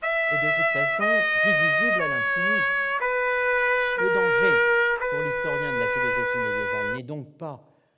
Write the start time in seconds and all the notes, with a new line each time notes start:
0.02 E5
1.00 D#5
1.99 C#5
3.00 B4
3.97 A#4
5.00 B4